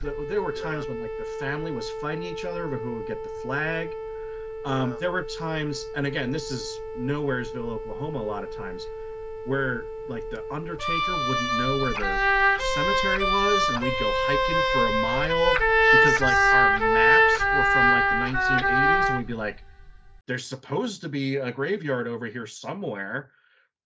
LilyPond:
\new Staff \with { instrumentName = "oboe" } { \time 4/4 \tempo 4 = 100 a'1~ | a'1~ | a'1~ | a'1~ |
a'2 d''2 | g'4 c''4 d''4 c''4~ | c''4. b'8 a'4 g'4 | a'4 g'4. fis'8 g'4 | }